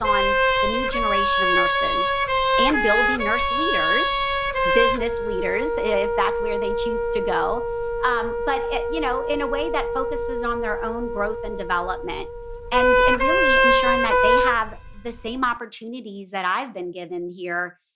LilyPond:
\new Staff \with { instrumentName = "oboe" } { \time 4/4 \tempo 4 = 132 c''2 cis''2~ | cis''4 c''4 gis'4 cis''4~ | cis''2 c''4 ais'4~ | ais'1~ |
ais'1~ | ais'1~ | ais'1 | b'4 c''2 b'4 | }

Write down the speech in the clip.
on the new generation of nurses and building nurse leaders, business leaders, if that's where they choose to go. Um, but it, you know, in a way that focuses on their own growth and development, and and really ensuring that they have the same opportunities that I've been given here